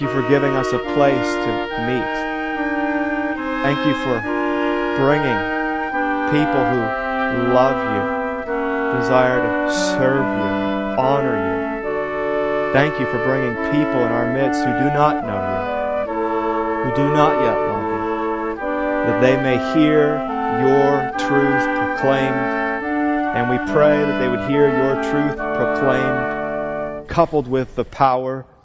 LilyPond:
<<
  \new Staff \with { instrumentName = "flute" } { \time 4/4 \tempo 4 = 71 dis''4 f''4 g''2 | gis''2 g''4. f''8 | e''2. d''4 | e''2 d''2 |
e''4 fis''4 e''8 d''8 cis''4 | d''4 cis''4 d''4 e''4 | fis''4 g''2 fis''4 | e''2 d''2 | }
  \new Staff \with { instrumentName = "oboe" } { \time 4/4 ais'1 | c''4 ais'2 g'4~ | g'2 fis'2 | b'4 a'2.~ |
a'2 b'4 a'4~ | a'2 g'2 | a'4 g'4 a'4. fis'8 | b'4 a'8 g'8 fis'2 | }
  \new Staff \with { instrumentName = "clarinet" } { \time 4/4 fis'4 f'4 dis'2~ | dis'4 f'4 dis'4 d'4 | c'2 cis'4 d'4~ | d'4 cis'4 fis'2 |
e'4 d'4 b4 e'4 | fis'4 e'4 d'4 c'4~ | c'4 d'4 a4 d'4~ | d'4 cis'4 a2 | }
  \new Staff \with { instrumentName = "bassoon" } { \time 4/4 dis'4 d'4 dis'4 d'4 | c'4 d'4 dis'4 b4 | c'4 b4 ais4 b8 fis8 | g4 a4 d2 |
cis'4 d'4 gis4 a4 | d4 a4 b4 c'4 | a4 b4 cis'4 d'4 | g4 a4 d2 | }
>>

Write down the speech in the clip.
you for giving us a place to meet. Thank you for bringing people who love you, desire to serve you, and honor you. Thank you for bringing people in our midst who do not know you, who do not yet love you, that they may hear your truth proclaimed and we pray that they would hear your truth proclaimed, coupled with the power